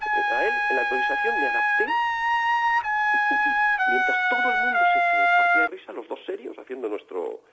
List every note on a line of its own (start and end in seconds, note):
0.00 1.87 G#5
1.87 2.82 A#5
2.83 3.78 G#5
3.78 4.73 F#5
4.73 5.68 F5